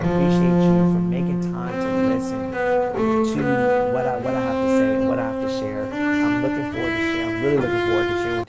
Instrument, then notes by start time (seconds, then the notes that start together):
double bass
0.02 F3
1.69 C4
2.52 B3
2.97 A3
3.40 B3
4.23 C4
5.91 D4
6.72 E4
7.60 F4